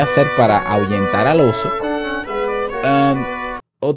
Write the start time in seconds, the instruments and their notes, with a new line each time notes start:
0.00 tuba B3, trombone F#4, viola B4, oboe D5
0.45 tuba F#3, oboe C#5
0.68 viola A#4
0.89 tuba B3, viola B4, oboe D5
1.32 tuba C#4, trombone E4, viola A4, oboe E5
1.80 tuba D4, trombone D4, oboe F#5
2.02 trombone C#4
2.24 tuba G#3, trombone B3, viola B4, oboe E5
2.47 oboe D5
2.69 tuba A#3, trombone F#4, viola C#5, oboe C#5
3.13 tuba B3, viola B4, oboe D5